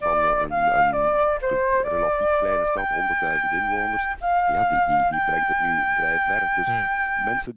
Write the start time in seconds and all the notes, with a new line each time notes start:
0.00 D5
0.49 F5
0.92 D5
1.41 C5
1.83 D5
2.77 G5
4.21 F5
5.11 G5